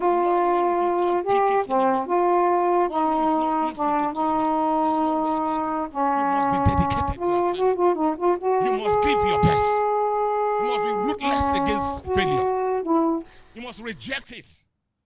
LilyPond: \new Staff \with { instrumentName = "saxophone" } { \time 4/4 \tempo 4 = 145 f'2. g'4 | c'4 f'2 dis'4~ | dis'4 d'4 dis'2~ | dis'2~ dis'16 cis'4.~ cis'16~ |
cis'4~ cis'16 f'4 fis'8 f'8 dis'8 f'16~ | f'16 fis'4 gis'2~ gis'8.~ | gis'2. cis'4~ | cis'4 fis'2 e'4 | }